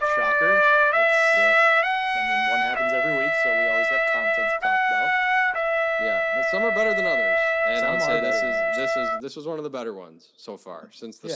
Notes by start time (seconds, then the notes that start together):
0.00 D5
0.92 E5
1.83 F#5
2.75 E5
4.61 F#5
5.54 E5